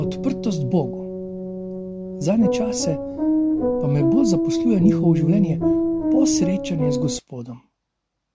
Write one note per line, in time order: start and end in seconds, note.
0.00 2.40 F#3
2.41 2.79 B3
2.79 3.17 C#4
3.17 3.57 D#4
3.60 3.98 B3
3.98 4.78 E4
4.80 5.60 E3
5.61 6.00 E4
6.00 6.39 D#4
6.39 6.78 C#4
6.78 7.18 B3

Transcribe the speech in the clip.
odprtost Bogu. Zadnje čase pa me bolj zaposluje njihovo življenje po srečanju z Gospodom.